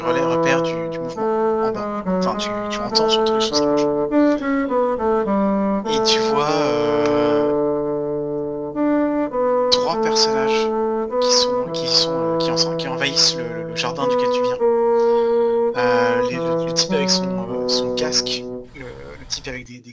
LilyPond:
\new Staff \with { instrumentName = "bassoon" } { \time 4/4 \tempo 4 = 103 e2 a4 gis8 fis8 | gis4 a4 d4 d'8 cis'8 | b8 a8 g4 a4 d4~ | d2. d'4 |
b4 a2 b4 | e1 | b4 ais2 b4 | e4 fis4 b,2 | }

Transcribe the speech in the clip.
relais, repères du, mouvement en bas. Enfin, tu, entends surtout les choses qui bougent. Et tu vois trois personnages qui sont qui sont qui, qui envahissent le, jardin duquel tu viens. le, type avec son, son casque le, type avec des,